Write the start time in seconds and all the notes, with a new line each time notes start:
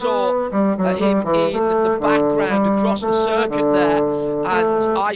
0.00 B3
0.51 G3
0.77 F#3
0.99 G3
1.24 E3
1.53 A3
1.99 D3
2.48 G3
3.01 A3
3.48 D3
4.49 A3